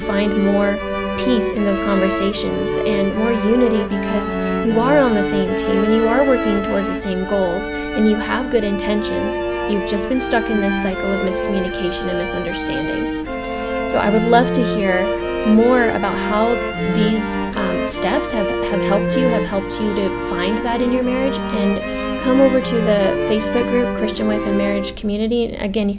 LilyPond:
<<
  \new Staff \with { instrumentName = "violin" } { \time 4/4 \tempo 4 = 77 d''2 e''4 d''4~ | d''4 e''4 fis''4 e''4~ | e''4 fis''2 a''4~ | a''4 g''4 f''8 g''4.~ |
g''4 f''4. dis''8 d''8 dis''8 | f''2~ f''8 dis''8 d''4 | c''4 ais'2 dis''4~ | dis''4 d''2 c''4 | }
  \new Staff \with { instrumentName = "violin" } { \time 4/4 a'4 b'4 cis''4 a'4 | b'4 a'2.~ | a'2. d''4~ | d''4 g'4 c''4 d''4 |
ais'4 c''4 a'4 ais'4 | a'8 ais'8 c''8 a'8 ais'8 c''8 f'8 ais'8~ | ais'8 a'8 f'2 ais'4 | c''4. b'16 a'16 b'4 g'4 | }
  \new Staff \with { instrumentName = "viola" } { \time 4/4 fis'4 g'8 fis'8 e'4 fis'4 | g'4 cis'4 d'4 cis'8 d'8 | e'8 cis'8 d'2 f'4~ | f'4 e'4 f'2 |
dis'4 c'4 f'2~ | f'4. dis'8 d'8 c'8 d'16 dis'16 f'8~ | f'8 dis'8 d'4. c'8 ais4 | c'8 dis'8 gis'8 f'8 d'8 g'16 f'16 e'4 | }
  \new Staff \with { instrumentName = "cello" } { \time 4/4 d'4 g4 a4 d4 | g8 a8 g8 fis8 e8 d8 a8 b8 | cis'8 a8 d'2~ d'8 c'8 | ais8 a8 ais8 g8 a4 ais4 |
dis'4 a4 f4 ais8 c'8 | d'8 g8 a8 f8 g8 a8 ais4 | f4 ais,4 ais8 gis8 g4 | gis8 g8 f8 d8 g4 c4 | }
>>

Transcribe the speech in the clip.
find more peace in those conversations and more unity because you are on the same team and you are working towards the same goals and you have good intentions. You've just been stuck in this cycle of miscommunication and misunderstanding. So I would love to hear more about how these um, steps have, have helped you, have helped you to find that in your marriage, and come over to the Facebook group, Christian Wife and Marriage Community. Again, you